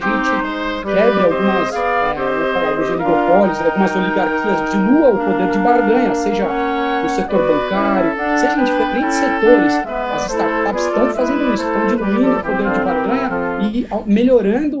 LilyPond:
<<
  \new Staff \with { instrumentName = "flute" } { \time 4/4 \tempo 4 = 140 c''2 d''4 dis''4 | f''4 dis''2 f''4 | g''1 | f''2. fis''4~ |
fis''4 d''4 e''4 fis''4 | g''2 fis''4 e''8 d''8 | c''4 d''4 e''8 d''8 c''4 | d''4 c''4 ais'4 a'4 | }
  \new Staff \with { instrumentName = "oboe" } { \time 4/4 g'4 c''4 b'4 c''4 | d''4 c''2 ais'4~ | ais'1~ | ais'2. cis''4~ |
cis''4 b'4. a'4. | b'4 a'2 b'4 | a'4 gis'8 a'8 b'4 a'4 | b'8 a'8 g'8 f'8 g'8 e'8 f'4 | }
  \new Staff \with { instrumentName = "clarinet" } { \time 4/4 dis'2 g'2 | gis'4 g'4 gis'8 g'8 f'4 | dis'1 | d'2. cis'4~ |
cis'4 fis'4 e'4 d'4~ | d'4 e'4 d'4 b4 | e'4 f'4 e'2 | g'4 c'2. | }
  \new Staff \with { instrumentName = "bassoon" } { \time 4/4 c'4 gis4 g4 c'4 | b4 c'2 d'4 | dis'2 dis2 | ais1~ |
ais4 b4 cis'4 d'4 | b4 cis'4 d'4 gis4 | a4 b8 a8 gis4 a4 | g8 f8 e8 d8 e8 c8 f4 | }
>>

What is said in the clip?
gente quebre algumas, é, vamos falar, alguns oligopólios, algumas oligarquias, dilua o poder de barganha, seja no setor bancário, seja em diferentes setores. As startups estão fazendo isso, estão diluindo o poder de barganha e melhorando